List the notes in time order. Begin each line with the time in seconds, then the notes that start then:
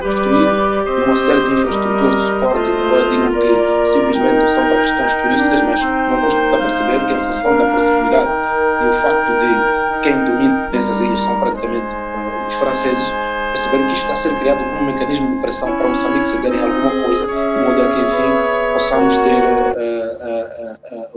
0.00 G3 G4 B4 D5
0.84 C4 C5 D#5
1.66 G3 A#4
2.47 A3 F4 C5
3.32 A#3 A#4 D5
4.13 D#3 D#4 G5
4.97 D#4
5.37 D4
5.80 C4 C5
6.20 A#3
6.58 G#3 F5
7.42 A#3 D4 A#4
8.24 D#3 D#4 G5
9.88 D#4
10.71 G3 A#5
11.51 G#3 C5 G#5
15.62 C#4 E4 C#5
16.45 C4 D#4 D#5
16.86 G#4
17.27 C#4 C#5 E5
18.09 B3
18.91 A#3 F#4 F#5